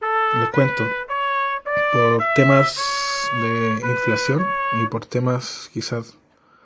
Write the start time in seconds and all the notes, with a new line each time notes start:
0.01 A4
0.53 B4
1.08 C#5
1.65 D5
2.18 E5
2.76 C#5
3.81 B4
4.37 C#5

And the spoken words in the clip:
Les cuento, por temas de inflación y por temas quizás...